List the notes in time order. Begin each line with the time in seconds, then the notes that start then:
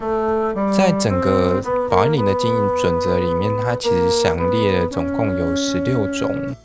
0.00 A3
0.54 G3
1.08 C4
1.64 B3
1.89 A#3
2.15 B3
3.82 A#3
4.37 B3
4.90 C#4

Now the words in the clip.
在整个保安林的经营准则里面，它其实详列了总共有十六种